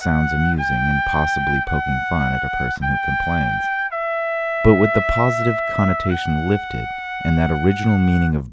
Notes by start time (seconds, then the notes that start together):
0.00 F#5
0.57 G5
1.66 F#5
2.81 G5
3.91 E5
6.10 F#5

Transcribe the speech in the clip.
sounds amusing and possibly poking fun at a person who complains. But with the positive connotation lifted and that original meaning of